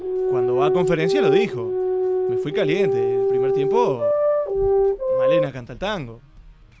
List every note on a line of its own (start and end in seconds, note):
0.00 0.98 F#4
0.98 1.47 G4
1.48 2.47 F#4
2.49 3.98 G4
3.98 4.46 D5
4.46 4.95 G4
4.98 5.46 C5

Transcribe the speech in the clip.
cuando va a conferencia lo dijo. Me fui caliente. El primer tiempo, Malena canta el tango.